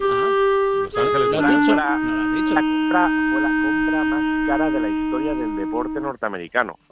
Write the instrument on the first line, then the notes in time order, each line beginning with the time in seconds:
clarinet
0.00 G4
0.92 G#4
1.36 D4
1.82 D#4